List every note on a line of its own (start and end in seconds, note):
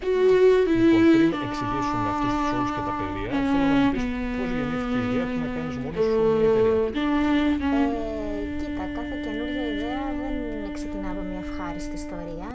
0.02 0.66 F#4
0.66 1.32 E4
1.32 3.29 D4
3.30 3.94 C#4
3.94 5.92 B3
5.95 6.94 A3
6.94 7.60 D4
7.60 7.92 C#4
7.92 12.51 D4